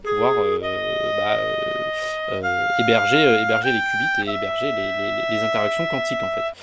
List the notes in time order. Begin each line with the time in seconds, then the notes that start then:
0.03 G#4
0.61 D#5
2.42 F5
3.63 G5
4.26 E5